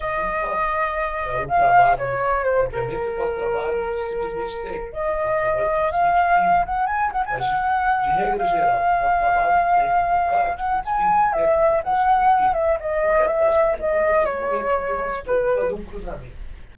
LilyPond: \new Staff \with { instrumentName = "flute" } { \time 4/4 \tempo 4 = 122 dis''2. f''4 | cis''4 c''8 ais'2~ ais'8~ | ais'2 dis''2 | f''4. fis''8 gis''8 fis''16 gis''16 fis''4~ |
fis''4 f''2.~ | f''4. fis''8 gis''4 e''4 | fis''4. e''8 dis''4 e''4 | dis''4 cis''2 b'4 | }